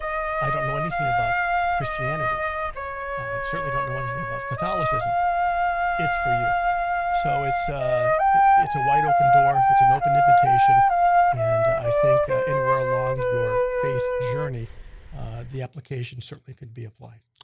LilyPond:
\new Staff \with { instrumentName = "flute" } { \time 4/4 \tempo 4 = 132 dis''2 f''2 | dis''2 cis''2~ | cis''2 dis''4 f''4~ | f''1~ |
f''4 dis''4 g''4 gis''4 | f''4 g''4 f''4 g''4 | f''4 e''4 d''4 c''4~ | c''4 b'2. | }